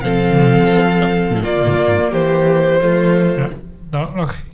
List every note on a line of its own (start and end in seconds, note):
0.00 1.42 F3
0.00 1.41 C4
0.00 1.42 A4
0.00 1.40 F5
1.41 2.79 A#3
1.41 2.12 A#3
1.41 2.10 F4
1.41 2.12 D5
2.10 2.80 E3
2.10 2.80 G4
2.10 3.52 C5
2.79 3.50 F3
2.79 3.49 A3
2.79 3.50 F4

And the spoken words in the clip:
Dat is, Mhm. dat is zot. Ja. Ja, ja, ja. ja, dan nog...